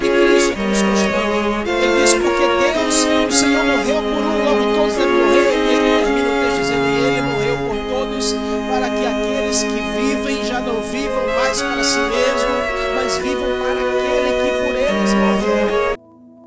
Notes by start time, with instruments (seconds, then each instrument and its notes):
0.00 cello C#4, viola F4, violin G#4 C#5
0.55 cello G3, viola A#4, violin C#5 D#5
1.10 cello G#3, viola G#4
1.64 cello A3, viola F4, violin C5 F5
2.19 cello A#3, violin A#4 C#5
2.73 cello C4, viola D#4, violin G#4 D#5
3.28 viola C#4, cello C#4, violin F5
3.82 cello G#3, viola C4, violin D#5
4.93 cello C#4, viola F4, violin C#5
5.49 cello C4, viola D#4, violin D#5
6.03 cello C#4, viola C#4, violin F5
6.60 cello C#3
7.69 cello G#3, viola C4, violin D#5
10.99 viola G#4, violin C5
11.27 violin E5
11.56 cello C#4, violin C#5 F#5
12.10 cello B3, violin E5
12.64 cello A#3, viola F#4
13.20 cello B3, violin B4 D#5
14.87 cello G3, viola A#4, violin C#5
15.39 cello G#3, viola G#4, violin C5
15.68 cello A#3, violin C#5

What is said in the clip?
de Cristo é que nos constrange, ele diz, porque Deus, o Senhor morreu por um, logo todos devem morrer. E aí ele termina o texto dizendo, e ele morreu por todos, para que aqueles que vivem já não vivam mais para si mesmo, mas vivam para aquele que por eles morreu.